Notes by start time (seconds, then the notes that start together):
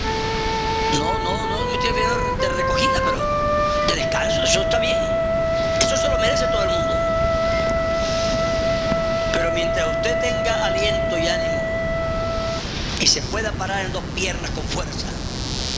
0.02 A4
1.56 B4
2.37 C5
3.17 D5
3.97 E5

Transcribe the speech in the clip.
No, no, no me estoy refiriendo de recogida, pero de descanso, eso está bien. Eso se lo merece todo el mundo. Pero mientras usted tenga aliento y ánimo y se pueda parar en dos piernas con fuerza,